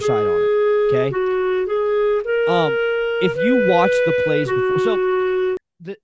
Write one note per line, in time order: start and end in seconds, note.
0.00 1.10 G#4
1.10 1.66 F#4
1.66 2.22 G#4
2.24 3.35 A#4
3.35 4.46 B4
4.46 5.57 F#4